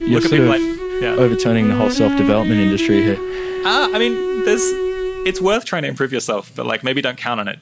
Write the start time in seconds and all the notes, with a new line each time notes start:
0.00 E4
0.77 F#4
1.59 B3
1.94 C#4
2.38 D#4
2.76 E4
3.14 F#4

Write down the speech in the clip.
You're Look at people of like yeah. overturning the whole self development industry here. Uh, I mean, there's. It's worth trying to improve yourself, but like maybe don't count on it.